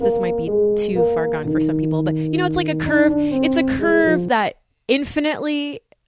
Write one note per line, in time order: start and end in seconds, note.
0.00 0.46 A#3
0.46 0.94 G#3
0.95 1.42 A#3
1.44 2.85 D#3
2.85 3.09 D#4
3.09 3.30 D4
3.30 3.78 C4
3.79 4.03 G#3
4.05 4.28 F3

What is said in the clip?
This might be too far gone for some people, but you know, it's like a curve. It's a curve that infinitely